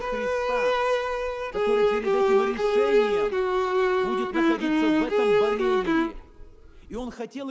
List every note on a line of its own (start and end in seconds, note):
0.00 1.52 B4
1.52 2.03 G#4
2.04 2.54 G4
2.56 3.31 G#4
3.31 4.33 F#4
4.33 4.58 E4
4.60 5.09 D#4
5.09 5.59 G#4
5.59 5.85 F#4
5.86 6.11 E4